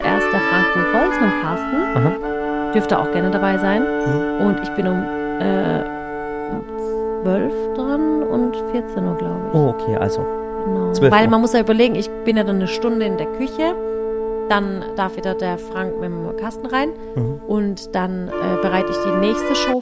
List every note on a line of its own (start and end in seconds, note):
0.00 0.34 D4
0.00 0.34 F#4
0.00 1.09 A4
0.00 1.44 D5
0.34 0.71 C#4
0.34 0.71 E4
0.73 1.45 B3
0.73 1.46 D4
1.09 1.46 G#4
1.44 2.18 A3
1.44 2.20 C#4
1.44 19.39 A4
1.44 2.17 E5
2.20 6.59 D3
2.20 6.57 D4
2.20 6.58 F#5
6.57 18.29 A3
6.57 18.28 C#4
6.57 18.29 E5
18.29 19.03 D3
18.29 19.74 F4
18.29 19.74 D5
19.05 19.74 D4
19.39 19.74 B4